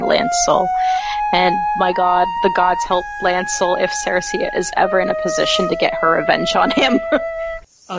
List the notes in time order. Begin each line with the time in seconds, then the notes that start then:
0.00 F5
0.51 F#5
0.97 G#5
1.91 A#5
2.87 G#5
4.75 D#5
5.70 E5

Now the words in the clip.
Lancel. And my god, the gods help Lancel if Cersei is ever in a position to get her revenge on him. oh